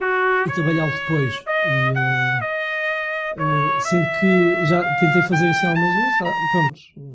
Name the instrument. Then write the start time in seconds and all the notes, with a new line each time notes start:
trumpet
0.00 F#4
0.47 C#5
1.46 D#5
1.94 F#5
2.40 D#5
3.38 C#5
3.84 E5
4.80 F5
5.31 G5
5.74 A5
6.24 A#5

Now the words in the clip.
e trabalhá-lo depois. E, uh, uh, sendo que já tentei fazer assim algumas vezes, ah, pronto,